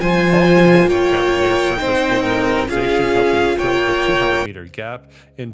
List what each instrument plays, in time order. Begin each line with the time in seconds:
0.00 cello F3, viola F4, violin C5 G#5
0.87 cello A#3, violin C#5 G5
1.76 cello C4, viola D#4, violin C5
2.22 violin A#4
2.67 cello C#4, viola F4, violin G#4 F5
3.57 cello A#3, violin C#5 G5